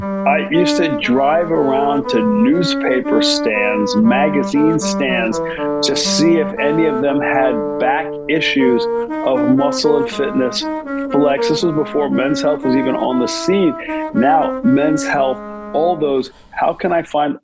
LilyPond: \new Staff \with { instrumentName = "bassoon" } { \time 4/4 \tempo 4 = 119 g4 d'4 gis4 a4 | b4 cis'4 d'4 b4 | g4 a8 g8 fis8 e8 d4 | g4 a4 d2~ |
d4 ais4 dis'8 d'8 c'8 ais8 | gis4 dis'8 cis'8 c'8 ais8 gis4 | cis'4 dis'4 e'4. dis'8 | cis'8 c'8 cis'4 gis2 | }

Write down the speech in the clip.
To, I used to drive around to newspaper stands, magazine stands, to see if any of them had back issues of muscle and fitness flex. This was before men's health was even on the scene. Now, men's health, all those. How can I find?